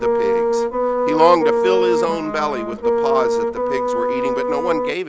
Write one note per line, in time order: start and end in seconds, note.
0.00 0.70 A#3
0.70 1.38 B3
1.38 2.07 A#3
2.07 2.77 G#3
2.81 3.52 A#3
3.54 4.93 B3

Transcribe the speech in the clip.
the pigs. He longed to fill his own belly with the pods that the pigs were eating, but no one gave